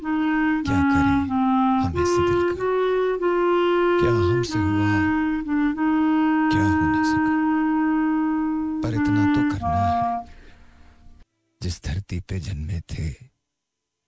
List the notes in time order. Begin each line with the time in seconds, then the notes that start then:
0.00 D#4
0.62 C#4
1.25 C4
1.93 F4
2.56 F#4
3.18 F4
4.47 D#4
5.43 D4
5.74 D#4
8.92 D4
9.59 A#3